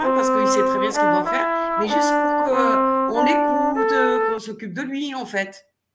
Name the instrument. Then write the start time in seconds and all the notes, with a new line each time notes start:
trombone
0.02 C4
0.94 D4
1.25 E4
1.88 D4
2.52 C4
3.13 D4
3.75 A4